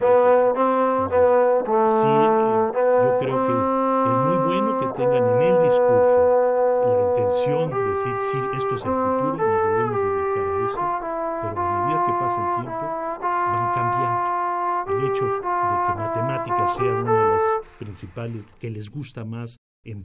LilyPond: \new Staff \with { instrumentName = "trombone" } { \time 4/4 \tempo 4 = 109 b4 c'4 b4 a4~ | a4 b4 c'2~ | c'4 b2.~ | b2 g'2 |
c'4 a'4 g'4. f'8 | e'4 f'2 e'4 | f'2. g'4 | f'4 e'4 f'8 g'8 a'4 | }